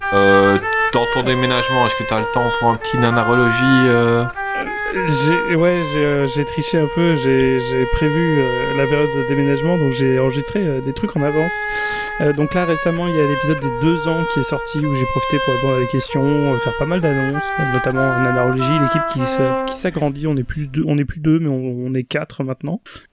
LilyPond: \new Staff \with { instrumentName = "oboe" } { \time 4/4 \tempo 4 = 97 g'4 a'8 ais'8 c''4. ais'8~ | ais'8 a'8 f'2 g'8 gis'8 | ais'4 c''4 ais'2~ | ais'1~ |
ais'2 gis'2 | cis''4 c''4 ais'2 | c''2 ais'4. gis'8 | g'4 f'4 e'4 c'4 | }